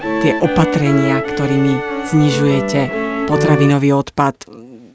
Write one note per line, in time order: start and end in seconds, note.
0.00 0.42 A3
0.00 0.41 E4
0.00 0.41 C#5
0.00 0.42 A5
0.41 0.83 B3
0.41 0.82 D4
0.41 0.84 B4
0.41 0.62 G5
0.62 0.83 F#5
0.82 1.24 C#4
0.82 1.22 E4
0.82 2.07 A4
0.82 1.24 E5
1.22 2.87 D4
1.22 2.48 F#5
1.28 1.87 D4
1.87 2.05 C#4
2.05 2.26 B3
2.05 2.90 B4
2.29 2.47 A3
2.47 2.88 G3
2.47 3.31 E5
2.90 3.33 A3
2.90 3.29 C#4
2.90 3.71 A4
3.29 3.71 D3
3.29 3.71 F#4
3.29 3.71 D5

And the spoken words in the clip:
tie opatrenia, ktorými znižujete potravinový odpad.